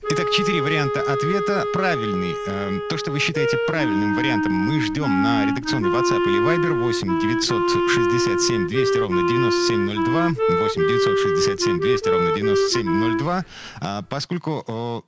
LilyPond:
\new Staff \with { instrumentName = "clarinet" } { \time 4/4 \tempo 4 = 145 gis'1~ | gis'1 | ais'4 dis'2. | cis'4. dis'8 f'2~ |
f'4 e'4 f'2~ | f'4 g'4 f'2 | e'4 a'4 g'2 | f'8 g'8 a'4 g'8. f'16 e'4 | }